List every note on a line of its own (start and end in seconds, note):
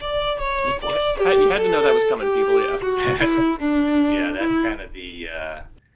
0.00 0.39 D5
0.39 0.79 C#5
0.81 1.18 D5
1.18 1.57 G4
1.57 2.17 A4
2.20 2.80 G4
2.82 3.19 F#4
3.19 3.59 E4
3.59 4.38 D4
4.38 4.78 E4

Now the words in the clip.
Of course. You had, you had to know that was coming, people. Yeah. yeah, that's kind of the uh,